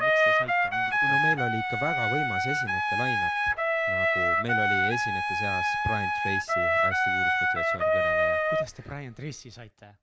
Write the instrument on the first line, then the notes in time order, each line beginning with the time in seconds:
trumpet
0.00 D#5
0.47 F5
0.71 F#5
0.91 G#5
1.37 F#5
2.66 G#5
3.56 E5
4.47 F#5
4.90 G#5
6.47 E5
6.91 F#5
7.55 E5
7.79 D#5